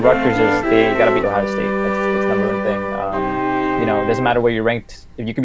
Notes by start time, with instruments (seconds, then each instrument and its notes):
0.00 cello A3, viola C4, flute A4, trumpet F5
0.30 cello B3, viola D4
0.62 cello C4, viola E4, flute G4, trumpet E5
0.94 viola F#4, flute A4
1.23 cello G3, viola G4, flute B4, trumpet D5
3.10 cello C3, viola D#4, flute G4, trumpet C5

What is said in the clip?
Rutgers is they got to beat Ohio State. That's that's number one thing. Um, you know, it doesn't matter where you're ranked. If you could